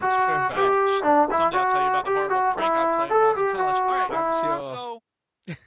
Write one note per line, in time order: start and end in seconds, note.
0.01 0.52 F#4
0.56 1.03 G4
1.03 1.28 D4
1.30 1.53 E4
1.53 2.04 F#4
2.05 2.29 G4
2.29 2.55 F#4
2.58 3.09 E4
3.09 3.35 A4
3.36 3.58 G4
3.58 4.09 F#4
4.11 4.61 E4